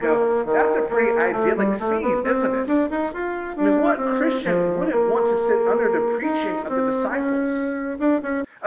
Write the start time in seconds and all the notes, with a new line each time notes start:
0.00 A#3
0.45 D#3
0.89 A#3
1.32 A3
1.56 G3
1.79 A3
2.01 B3
2.23 C4
2.66 D4
2.90 D#4
3.13 F4
3.56 D4
3.96 C4
4.44 F3
4.91 A#3
6.21 D#4
6.68 C4
7.09 C#4
7.99 D4
8.22 C#4